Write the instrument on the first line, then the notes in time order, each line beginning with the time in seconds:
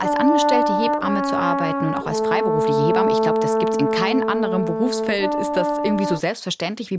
trombone
0.00 D4
1.01 C#4
2.07 A3
5.18 D4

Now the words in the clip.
als angestellte Hebamme zu arbeiten und auch als freiberufliche Hebamme. Ich glaube, das gibt es in keinem anderen Berufsfeld, ist das irgendwie so selbstverständlich wie